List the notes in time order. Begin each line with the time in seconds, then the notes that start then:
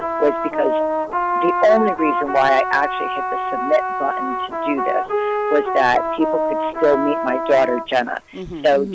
0.00 E4
0.52 D#4
1.12 F4
1.68 F#4
1.97 F4
2.27 F#4
4.51 E4
4.77 F#4
5.09 G#4
5.65 F#4
5.95 E4
6.19 D#4
6.74 E4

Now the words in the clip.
was because the only reason why I actually hit the submit button to do this was that people could still meet my daughter Jenna. Mhm. So Mhm.